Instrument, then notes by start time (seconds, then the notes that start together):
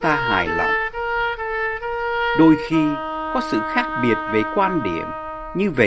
oboe
0.01 A#4
0.45 A4
0.93 A#4
1.37 A4
1.80 A#4
2.70 D#4